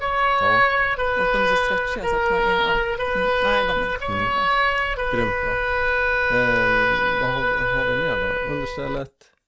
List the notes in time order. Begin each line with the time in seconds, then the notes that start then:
0.00 C#5
0.97 B4
2.02 A#4
2.98 B4
4.00 C#5
4.97 B4